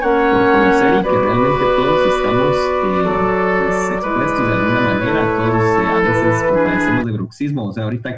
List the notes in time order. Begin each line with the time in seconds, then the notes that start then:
0.00 A#3 C#4 C#5 F#5
1.02 B3 F#4 B4 D5
3.04 F#3 A4
4.01 G#3 E4 B4
5.00 A3 C#5
5.51 A4
6.04 E3 B4
6.52 D4 G#4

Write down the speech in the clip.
por conocer y que realmente todos estamos eh, pues expuestos de alguna manera, todos eh, a veces padecemos de bruxismo, o sea, ahorita